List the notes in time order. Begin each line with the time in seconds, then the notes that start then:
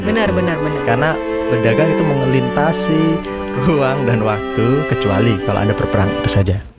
0.00 C4 D4 F#4 B4
0.30 B3
0.54 G#4
1.08 A3 E4 A4 C5
1.62 G3
2.16 F#3 D4 D5
3.22 G3 G4 B4
4.31 C4 E5
5.38 B3 D4 D5